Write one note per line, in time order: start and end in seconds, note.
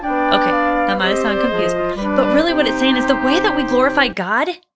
0.00 0.97 D4
0.00 0.98 D5
0.00 0.51 G5
0.07 1.03 B3
0.51 0.99 F5
0.98 1.51 C4
0.98 1.47 G4
0.98 1.94 C5
0.98 1.25 D#5
1.25 1.47 D5
1.47 1.95 F3
1.47 1.71 G#4
1.47 1.95 D#5
1.74 1.98 F4
1.95 2.43 G3
1.95 2.46 D4
1.95 2.45 B4
1.95 2.42 D5
2.42 4.13 C3
2.42 4.13 D#4
2.42 4.13 G4
2.42 4.11 C5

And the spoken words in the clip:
Okay, that might have sounded confusing, but really what it's saying is the way that we glorify God